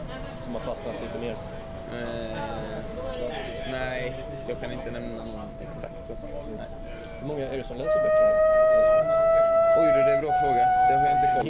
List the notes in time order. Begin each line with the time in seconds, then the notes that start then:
0.00 E5
7.82 D#5
9.01 E5
10.24 F#5